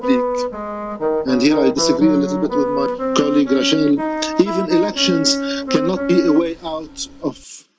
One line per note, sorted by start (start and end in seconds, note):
0.00 0.49 B3
0.51 0.99 G#3
0.99 1.23 D#3
1.26 1.48 C#3
1.48 1.73 D#3
1.76 1.99 E3
1.99 2.48 F#3
2.48 2.97 B3
2.97 3.44 C4
3.44 3.93 C#4
3.97 4.45 D#4
4.45 4.68 E4
4.68 4.93 D#4
4.94 5.66 C#4
5.66 5.90 C4
5.94 6.43 C#4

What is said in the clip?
bleak. And here I disagree a little bit with my colleague Rachel, even elections cannot be a way out of